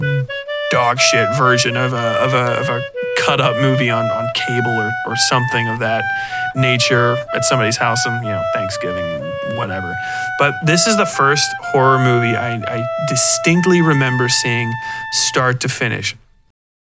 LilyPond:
\new Staff \with { instrumentName = "clarinet" } { \time 4/4 \tempo 4 = 124 b'8 cis''8 d''4 e''4 d''8 cis''8 | d''4 cis''4 b'4 d''4 | e''4 fis''4. g''8 a''4 | g''4 fis''8 e''8 d''4 e''4 |
fis''4 e''4 d''4 cis''4 | fis''2 e''4 g''4 | f''2 e''2 | a''1 | }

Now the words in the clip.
dog shit version of a of a of a cut up movie on on cable or or something of that nature at somebody's house on you know Thanksgiving whatever. But this is the first horror movie I, I distinctly remember seeing start to finish.